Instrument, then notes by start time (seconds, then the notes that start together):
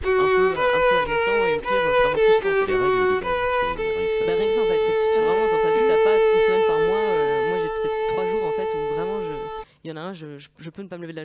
violin
0.03 F#4
0.55 B4
1.05 A#4
1.63 B4
2.14 A4
2.42 G4
2.68 F#4
3.22 B4
3.76 A4